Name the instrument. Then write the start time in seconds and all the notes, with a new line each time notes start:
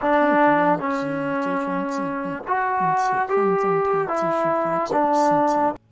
trombone
0.01 D4
0.78 C#4
2.47 F#4
3.29 G4
4.08 E4
4.92 D4